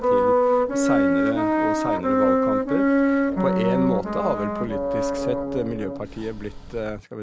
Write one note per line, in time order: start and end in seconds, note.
0.00 0.67 B3
0.67 1.34 C#4
1.34 2.01 D#4
2.01 2.65 C4
2.65 3.32 C#4
3.35 4.02 F#3
4.03 4.66 G#3
4.66 6.00 C#3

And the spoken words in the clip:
til seinere og seinere valgkamper. På en måte har vel politisk sett eh, Miljøpartiet blitt skal